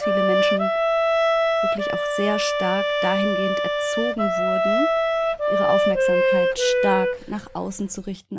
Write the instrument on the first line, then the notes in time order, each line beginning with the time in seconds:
clarinet
0.00 D5
0.58 E5
1.77 D5
4.17 E5
5.38 D5
5.94 C5
6.56 B4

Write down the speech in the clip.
viele Menschen wirklich auch sehr stark dahingehend erzogen wurden, ihre Aufmerksamkeit stark nach außen zu richten,